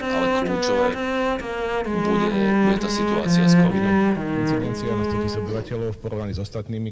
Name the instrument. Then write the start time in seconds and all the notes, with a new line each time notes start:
cello
0.00 C4
0.46 B3
0.93 C4
1.40 A#3
1.85 G#3
2.31 G3
2.77 G#3
3.23 F3
3.70 G3
4.16 D#3
4.63 G#3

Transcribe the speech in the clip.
ale kľúčové bude, bude tá situácia s covidom. Incidencia na 100 tisíc obyvateľov v porovnaní s ostatnými